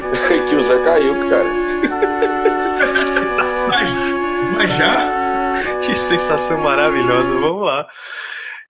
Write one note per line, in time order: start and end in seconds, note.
0.00 0.94 B3
0.00 0.94 F#4
0.00 0.94 D5
0.00 1.88 G#5
0.94 1.41 C#4
0.94 1.86 F4
0.94 1.88 C#5
1.43 2.81 D4
1.86 3.73 F#4
1.86 2.79 A4
1.86 2.79 F#5
2.79 3.28 C#4
2.79 3.73 D5
2.79 4.67 G#5
3.28 3.74 B3
3.73 4.20 C#4
3.73 4.70 F4
3.73 4.67 C#5
4.20 5.13 D4
4.68 6.54 F#4
4.68 5.62 A4
4.68 5.62 F#5
5.13 5.60 C#4
5.64 6.57 B3
5.64 6.57 D5
5.64 7.49 G#5
6.54 7.49 C#4
6.54 7.48 F4
6.54 7.49 C#5